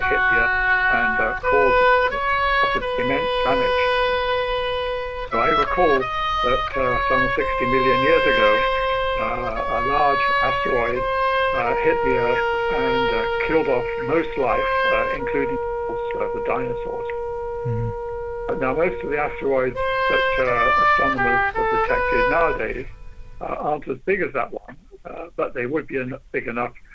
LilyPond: \new Staff \with { instrumentName = "oboe" } { \time 4/4 \tempo 4 = 85 fis'2 b'4 cis''4 | b'2.~ b'8 e''8 | cis''8 dis''4 cis''4 c''4.~ | c''4. cis''2 c''8~ |
c''8 ais'2.~ ais'8~ | ais'8 c''4 ais'2~ ais'8~ | ais'1 | c''4 d''4 g'8 a'8 b'4 | }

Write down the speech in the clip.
hit the Earth and uh, cause possibly immense damage. So I recall that uh, some 60 million years ago, uh, a large asteroid hit the Earth and killed off most life, including of course, the dinosaurs. Mm-hmm. Now, most of the asteroids that astronomers have detected nowadays uh, aren't as big as that one, uh, but they would be en- big enough,